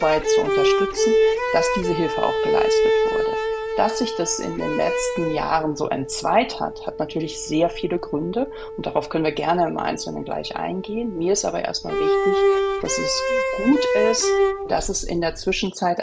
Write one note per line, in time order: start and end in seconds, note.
0.00 0.21 A#4
0.24 0.45 A4
0.45 0.91 G4
0.96 1.36 A4
1.36 1.82 B4
1.82 4.57 A4
4.59 5.48 B4
5.48 11.89 A4
11.89 12.80 G4
12.86 13.73 C5
13.73 14.19 B4
14.21 14.67 G4